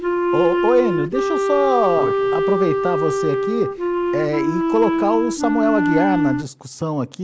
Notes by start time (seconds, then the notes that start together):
0.00 F4
1.11 G4
3.77 F4
4.29 E4
5.36 D4